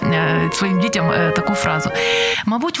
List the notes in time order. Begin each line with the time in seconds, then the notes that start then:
0.00 C#4 F4 G#4 C#5
0.21 C4
0.48 A#3 A#4
0.73 C#5
0.94 G#3 G#4 D#5
1.17 C5
1.39 C#4 C#5 F5
1.88 A#3 A#4 G5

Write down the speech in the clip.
е, своїм дітям е, таку фразу. Мабуть,